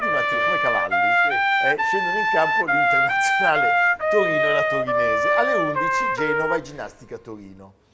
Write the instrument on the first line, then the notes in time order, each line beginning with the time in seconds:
trumpet
0.00 D5
0.90 F5
1.30 G5
1.77 A5
2.67 F5
3.09 G5
3.53 F5
3.99 D#5
4.86 D5
5.75 C5
6.17 A#4